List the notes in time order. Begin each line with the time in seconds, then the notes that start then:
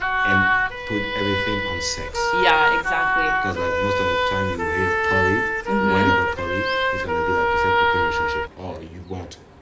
0.00 F#4
0.70 B4
2.13 A#4
2.83 F#4
3.55 B4
4.58 A4
5.65 A#4
6.37 C5
7.07 A#4